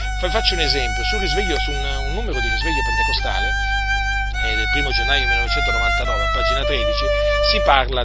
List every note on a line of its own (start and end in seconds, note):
0.00 2.29 F#5
2.32 2.60 G5
2.60 3.17 A5
3.18 4.33 G5
4.33 4.89 F#5
4.89 5.46 G5
5.46 6.03 F5
6.04 6.61 E5
6.61 7.73 D5